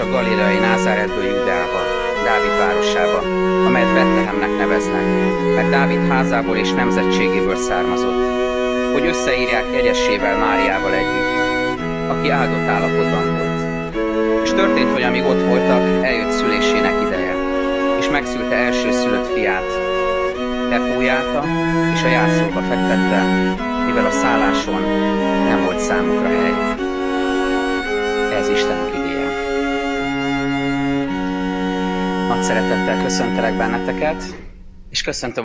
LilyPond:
<<
  \new Staff \with { instrumentName = "violin" } { \time 4/4 \tempo 4 = 56 cis''4 dis''4 e''8 dis''8 cis''4 | b'2 ais'4 dis''4~ | dis''4. e''8 fis''4 e''4~ | e''4 cis''4 dis''4 e''4 |
cis''4 dis''4 cis''4 dis''4 | gis''4 fis''4 e''4 dis''4~ | dis''8 e''8 fis''2 f''4~ | f''4 fis''2. | }
  \new Staff \with { instrumentName = "violin" } { \time 4/4 ais'4 b'2 ais'4 | gis'2 fis'2~ | fis'4 b'8 ais'8 b'4 gis'4~ | gis'4 e'4 a'4 gis'4 |
fis'1 | b'4 ais'4 b'4 ais'4 | gis'4 fis'4 gis'2~ | gis'4 ais'2. | }
  \new Staff \with { instrumentName = "viola" } { \time 4/4 fis'2 gis'4 fis'8 e'8 | dis'4 cis'2 b4~ | b4. cis'8 dis'4 b4~ | b4 a8 b8 cis'4 b4 |
cis'4 b4 fis4 b4 | e'8 dis'8 cis'4 b8 cis'8 dis'8 cis'8 | b4 cis'4 gis4 cis'4~ | cis'1 | }
  \new Staff \with { instrumentName = "cello" } { \time 4/4 fis4 b8 ais8 gis4 fis4 | gis8 fis8 f4 fis4 b4~ | b2 b,4 e4~ | e4 a8 gis8 fis4 gis4 |
ais4 b4 ais4 b4 | e4 fis4 gis4 g4 | gis4 ais4 c'4 cis'4 | cis4 fis2. | }
>>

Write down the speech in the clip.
a galileai Názáretből Judeába, Dávid városába, amelyet Betlehemnek neveznek, mert Dávid házából és nemzetségéből származott, hogy összeírják jegyesével Máriával együtt, aki áldott állapotban volt. És történt, hogy amíg ott voltak, eljött szülésének ideje, és megszülte első szülött fiát, bepújálta, és a jászolba fektette, mivel a szálláson nem volt számukra hely. Ez Istenünk igéje. Nagy szeretettel köszöntelek benneteket, és köszöntöm